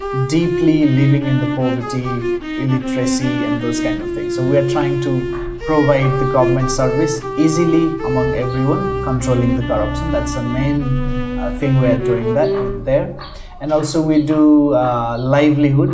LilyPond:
\new Staff \with { instrumentName = "viola" } { \time 4/4 \tempo 4 = 150 g'4 f'4 dis'4 d'4 | c'8 gis'8 g'8 f'8 dis'8. d'16 c'4 | d'4 dis'4 f'2~ | f'2 ais'4 g'4 |
f'8 g'8 a'4 g'2 | a'4 g'2 c'4 | d'2. b4~ | b4 c'4 fis8 a8 g4 | }